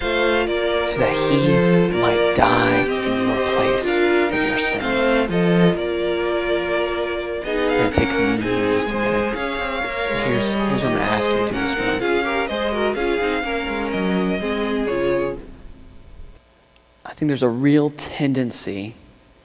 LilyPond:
<<
  \new Staff \with { instrumentName = "violin" } { \time 4/4 \tempo 4 = 125 f''4 d''4 c''2 | d''4 g''4 dis''2 | f''4 g''4 f''4 dis''4 | d''2.~ d''8 dis''8 |
f''8 fis''4 gis''2 f''8~ | f''4. dis''2~ dis''8 | fis''4 f''4 dis''4 f''4~ | f''4 dis''2 cis''4 | }
  \new Staff \with { instrumentName = "violin" } { \time 4/4 c''4 ais'2 a'4 | ais'4 g'2 c''4 | ais'2 c''4 a'4 | ais'2.~ ais'8 gis'8~ |
gis'8 ais'4 gis'4 c''4 cis''8~ | cis''2. c''4 | ais'4 gis'8 ais'8 c''8 ais'8 gis'4 | ais'2 gis'2 | }
  \new Staff \with { instrumentName = "viola" } { \time 4/4 f'2 g'4 f'4~ | f'4 d'4 c'4 g'4 | f'4 dis'4 c'4 f'4~ | f'2.~ f'8 dis'8~ |
dis'8 cis'4 dis'4 gis'4.~ | gis'8 ais'4. gis'8 g'8 gis'4 | cis'8 dis'8 f'8 g'8 gis'8 fis'8 f'8 dis'8 | cis'2 c'4 f'4 | }
  \new Staff \with { instrumentName = "cello" } { \time 4/4 a4 ais4 dis4 f4 | ais4 b4 c'2 | d'4 dis'4 a4 f4 | ais2.~ ais8 b8~ |
b8 ais4 c'4 gis4 cis'8 | c'8 ais8 gis8 g4 dis8 gis4 | ais8 c'8 cis'4 gis4 cis'8 c'8 | ais8 gis8 fis4 gis4 cis4 | }
>>